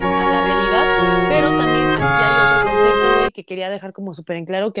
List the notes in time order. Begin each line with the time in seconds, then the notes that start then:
0.00 F#3 C#4 A#4 C#5
0.66 F#4
0.96 F3
1.33 D#3 D#5
1.65 C5
1.97 C#3 G#4 C#5 F5
2.62 G#3 C5 D#5
2.96 F#4